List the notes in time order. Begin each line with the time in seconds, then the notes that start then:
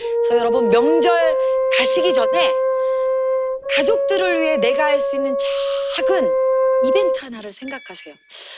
0.00 A#4
1.19 C5
3.62 C#5
5.98 C5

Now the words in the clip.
그래서 여러분 명절 가시기 전에 가족들을 위해 내가 할 수 있는 작은 이벤트 하나를 생각하세요.